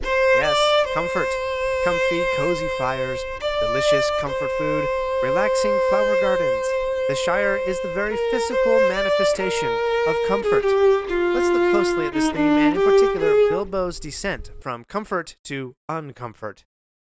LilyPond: \new Staff \with { instrumentName = "violin" } { \time 4/4 \tempo 4 = 141 c''4 d''4 c''2~ | c''1 | d''2 c''2~ | c''1~ |
c''2. ais'4 | c''4 d''4 ais'2~ | ais'8 gis'8 g'4 f'2~ | f'8 dis'8 d'4 g'4 gis'4 | }